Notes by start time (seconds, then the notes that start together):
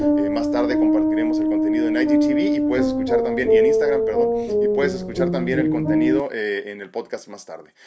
0.00 D4
0.70 D#4
2.05 D4
2.76 C4
3.08 A#3
3.45 A3
4.13 A#3
4.47 G#3
4.80 F#3
5.16 F3
5.53 D#3
5.84 D#4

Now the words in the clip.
Eh, más tarde compartiremos el contenido en IGTV y puedes escuchar también, y en Instagram, perdón, y puedes escuchar también el contenido eh, en el podcast más tarde.